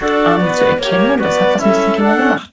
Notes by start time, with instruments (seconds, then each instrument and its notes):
0.00 cello D4, trombone F#4, clarinet A4 D5
0.40 cello B3, clarinet B4
0.78 cello A#3, trombone G4, clarinet C#5
1.18 cello B3, trombone F#4, clarinet B4 D5
1.58 cello C#4, trombone E4, clarinet A4 E5
1.97 cello D4, trombone D4, clarinet F#5
2.18 trombone C#4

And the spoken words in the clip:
ähm, zu erkennen und das hat was mit diesen Kindern gemacht.